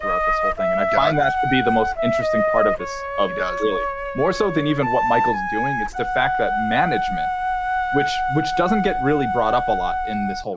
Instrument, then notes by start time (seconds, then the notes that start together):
flute
0.00 D#5
0.56 E5
1.11 F#5
1.95 E5
2.21 D#5
2.78 C#5
4.81 A5
5.33 G#5
5.92 F#5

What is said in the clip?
throughout this whole thing, and I He find does. that to be the most interesting part of this. Of this, really, more so than even what Michaels doing. It's the fact that management, which which doesn't get really brought up a lot in this whole